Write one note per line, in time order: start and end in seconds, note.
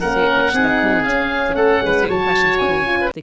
0.00 0.53 A#3
0.00 0.54 C#4
0.00 0.52 A#4
0.00 1.03 F#5
0.53 1.05 C4
0.53 1.06 D#4
0.53 1.56 G#4
1.03 1.55 C#4
1.03 2.08 C#4
1.03 1.55 F5
1.55 1.81 A3
1.55 1.82 A4
1.55 2.06 F#5
1.81 2.07 G#3
1.81 2.08 B4
2.08 2.59 F#3
2.08 2.85 F#4
2.08 2.98 C#5
2.08 2.58 A5
2.58 3.12 C#4
2.58 3.09 G#5
2.85 3.10 F4
3.01 3.12 B4